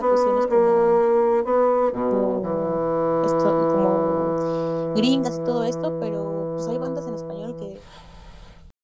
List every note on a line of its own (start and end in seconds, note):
0.00 0.48 B3
0.49 1.44 A#3
1.44 1.92 B3
1.92 2.40 B2
2.42 7.70 E3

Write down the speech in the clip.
a cuestiones como, como, esto, como gringas y todo esto, pero pues hay bandas en español que